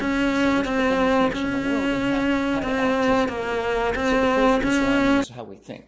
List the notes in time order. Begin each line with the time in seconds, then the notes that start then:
0.00 C#4
0.64 C4
1.32 C#4
2.62 C4
3.28 A#3
3.95 C4
4.62 C#4